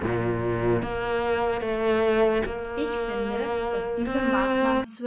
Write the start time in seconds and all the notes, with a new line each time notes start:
0.02 A#2
0.82 A#3
1.61 A3
2.45 A#3
4.06 C4